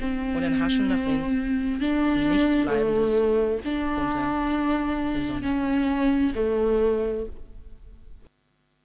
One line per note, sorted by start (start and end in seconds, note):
0.00 1.80 C4
1.80 2.68 D4
2.68 3.59 A3
3.64 5.42 D4
5.42 6.33 C#4
6.35 7.26 A3